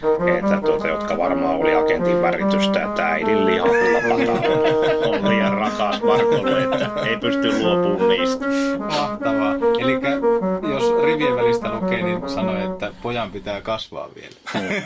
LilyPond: \new Staff \with { instrumentName = "bassoon" } { \time 4/4 \tempo 4 = 150 dis8 f8 g8 dis8 gis4 cis4 | dis4 f4 g4 gis4 | a4 ais4 ais,4 dis4~ | dis4 g4 gis4 ais4 |
c'4 gis4 cis'4 f4 | ais8 c'8 cis'4 gis4 cis'4 | ais8 c'8 cis'8 ais8 fis8 gis8 ais4 | b8 ais8 gis8 fis8 f8 cis8 fis4 | }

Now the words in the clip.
että tuota, jotka varmaan oli agentin väritystä, että äidin lihapullapata on, on liian rakas Markolle, että ei pysty luopumaan niistä. Mahtavaa. Eli jos rivien välistä lukee, niin sanoi, että pojan pitää kasvaa vielä.